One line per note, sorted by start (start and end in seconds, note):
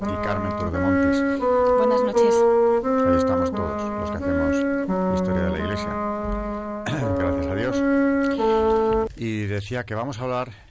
0.00 0.70 G#3
0.72 1.39 C#4
1.39 2.09 B3
2.12 2.82 A#3
2.82 3.51 C4
3.51 4.18 G#3
4.18 4.87 C#4
4.87 5.57 F#3
5.57 6.96 G#3
6.99 7.67 C#3
7.67 8.37 C#4
8.37 9.07 A3